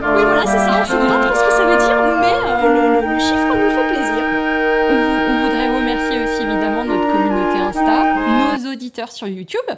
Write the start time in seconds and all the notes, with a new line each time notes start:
0.00 D3 A3 F4 D5
0.42 G3 A#3 G4 E5
0.87 A3 C4 F4 C5
1.31 A#3 D5
2.15 A#2 F5
2.59 A#3 D4 A#4
3.00 D#4 G5
4.31 D#3
6.45 D#4
6.85 D4 F4 A#5
7.06 D#4
7.29 F4 G#5
7.72 D#4 G5
8.14 G#3 C5 G#5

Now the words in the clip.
Oui, voilà, c'est ça. On sait pas trop ce que ça veut dire, mais euh, le, le- le chiffre nous fait plaisir. On, vous- on voudrait remercier aussi évidemment notre communauté Insta, nos auditeurs sur YouTube,